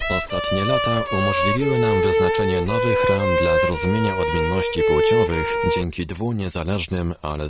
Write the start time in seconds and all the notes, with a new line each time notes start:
0.00 E5
0.29 D5
1.06 C#5
1.59 A4
2.67 B4
3.19 C5
3.72 A#4
4.76 A4
5.30 A#4